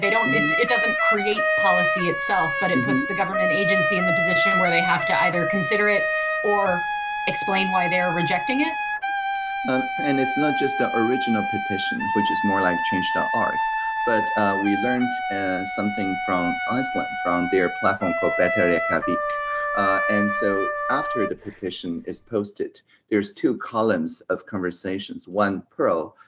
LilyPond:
\new Staff \with { instrumentName = "trumpet" } { \time 4/4 \tempo 4 = 90 e''4 dis''8 e''16 fis''16 dis''4 cis''4~ | cis''4 dis''4 e''4 fis''8 e''8 | dis''2 gis''2~ | gis''4. g''2~ g''8~ |
g''2 a''2~ | a''2 g''8 fis''4.~ | fis''2. e''4~ | e''8 d''2.~ d''8 | }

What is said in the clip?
They don't, mm-hmm. it, it doesn't create policy itself, but it mm-hmm. puts the government agency in the position where they have to either consider it or explain why they're rejecting it. Um, and it's not just the original petition, which is more like change.org, but uh, we learned uh, something from Iceland, from their platform called Better Reykjavik. Uh, and so after the petition is posted, there's two columns of conversations, one pro